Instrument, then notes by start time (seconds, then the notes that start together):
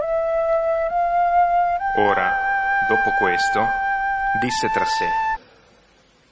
flute
0.00 E5
0.88 F5
1.78 G5
4.46 A5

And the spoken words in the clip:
Ora, dopo questo, disse tra sé,